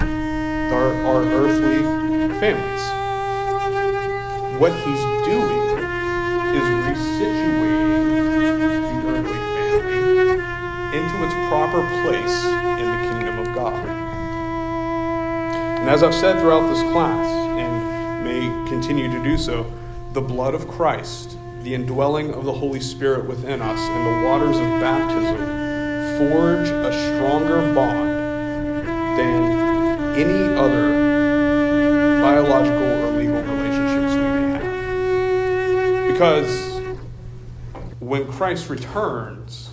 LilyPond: \new Staff \with { instrumentName = "cello" } { \time 4/4 \tempo 4 = 52 dis'2 g'2 | gis'4 f'4 dis'2 | gis'8 fis'8 f'2. | e'1~ |
e'4 f'2.~ | f'8 e'4. d'2~ | d'4 e'4 d'2~ | d'4 cis'4 fis'2 | }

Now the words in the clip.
our, our earthly families. What he's doing is resituating the earthly family into its proper place in the kingdom of God. And as I've said throughout this class, and may continue to do so, the blood of Christ, the indwelling of the Holy Spirit within us, and the waters of baptism forge a stronger bond than any other biological or legal relationships we may have. Because when Christ returns,